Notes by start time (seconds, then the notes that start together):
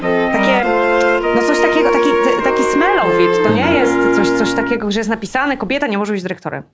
0.00 F3 C4 A4 D#5
0.32 G3 A#4
0.59 A3 F4 C5 F5
1.20 A#3 A#4 D#5
1.83 C#5
2.39 D#3 F#4 C5
3.00 F3 F4 A4
3.33 D#4
3.60 A#2 C#4 F4 A#4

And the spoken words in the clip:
takie no coś takiego, taki, taki smell of it. To nie mhm. jest coś, coś takiego, że jest napisane, kobieta nie może być dyrektorem.